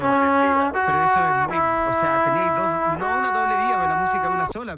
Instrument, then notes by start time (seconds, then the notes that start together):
trombone
0.01 C#4
0.74 F#4
1.49 E4
3.00 F#4